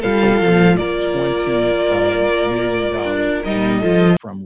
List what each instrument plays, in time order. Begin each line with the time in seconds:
0.00 cello G3, viola F4, violin A4 F5
0.41 cello F3
0.76 cello A#3, violin A#4 D5
3.04 cello D4
3.44 cello G3, viola D#4, violin D#5
3.78 cello F3, viola F4, violin A4